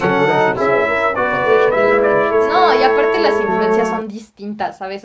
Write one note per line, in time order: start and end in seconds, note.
0.00 0.59 F#3
0.00 0.28 C#4
0.00 0.56 A4
0.00 0.56 F#5
0.28 0.56 D#4
0.56 1.16 C#4
0.56 1.13 E4
0.56 0.85 G#4
0.56 1.15 E5
0.87 1.16 A#4
1.15 1.44 B3
1.15 1.72 F#4
1.15 2.29 B4
1.15 1.71 D5
1.44 1.73 A3
1.71 2.30 G#3
1.71 3.44 E4
1.71 2.00 E5
2.02 2.31 D5
2.29 3.16 A3
2.29 4.02 A4
2.29 4.02 C#5
3.16 3.45 G#3
3.44 4.02 F#3
3.44 4.02 A3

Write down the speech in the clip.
Seguro incluso en contra de Chanel Orange. No, y aparte las influencias son distintas, ¿sabes?